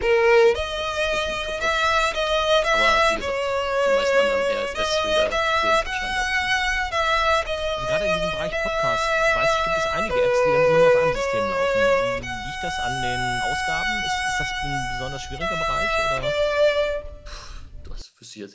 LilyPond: \new Staff \with { instrumentName = "violin" } { \time 4/4 \tempo 4 = 113 ais'4 dis''2 e''4 | dis''4 e''4 cis''2~ | cis''4 dis''4 e''4 fis''4~ | fis''4 e''4 dis''2 |
e''2. b'4~ | b'4 cis''2 fis''4~ | fis''1~ | fis''4 e''4. d''4. | }